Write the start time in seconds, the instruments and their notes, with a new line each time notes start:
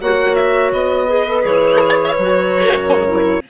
0.00 bassoon A#3, clarinet F#4, horn C#5, violin F#5
0.35 violin E5
0.72 bassoon B3, violin D#5
1.07 clarinet G#4, horn B4
1.27 clarinet A4
1.41 bassoon E3, clarinet G#4, violin C#5
2.17 bassoon F#3, clarinet F#4
2.69 bassoon F#2, horn A#4
3.07 clarinet E4